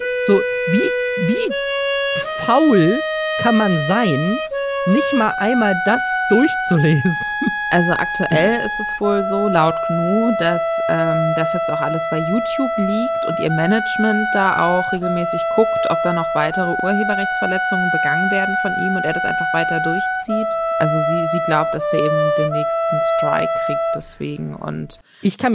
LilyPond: \new Staff \with { instrumentName = "clarinet" } { \time 4/4 \tempo 4 = 80 b'2 cis''4 dis''4~ | dis''2 cis''4 fis''4~ | fis''4 gis''2. | e''1~ |
e''2 fis''2 | e''2 fis''2~ | fis''2. e''4~ | e''4 d''4 e''2 | }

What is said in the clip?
So wie, wie faul kann man sein, nicht mal einmal das durchzulesen? Also aktuell ist es wohl so laut GNU, dass ähm, das jetzt auch alles bei YouTube liegt und ihr Management da auch regelmäßig guckt, ob da noch weitere Urheberrechtsverletzungen begangen werden von ihm und er das einfach weiter durchzieht. Also sie, sie glaubt, dass der eben den nächsten Strike kriegt deswegen und ich kann